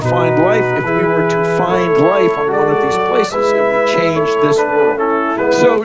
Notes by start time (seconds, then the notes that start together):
0.00 B2 D#4 F#4 B4
0.83 E3 E4 G#4
1.68 A3 A4 C#5
2.47 G#3 F#4 D5
2.91 F#3
3.30 G#3 E4 B4 E5
4.14 A3 A4 C#5
4.56 D4 B4
4.96 C#4 E4 A4
5.37 G#3 B3 B4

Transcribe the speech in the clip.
find life, if we were to find life on one of these places, it would change this world. So